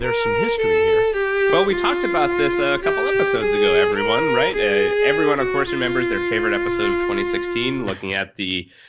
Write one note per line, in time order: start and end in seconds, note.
0.02 0.57 A#4
0.57 1.13 A4
1.13 1.69 G4
1.70 2.82 F4
2.82 3.39 G4
3.40 3.95 G#4
3.95 4.51 A#4
4.53 5.37 G#4
5.38 5.66 F#4
5.66 7.92 F4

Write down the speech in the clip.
There's some history here. Well, we talked about this a couple episodes ago, everyone, right? Uh, everyone, of course, remembers their favorite episode of 2016, looking at the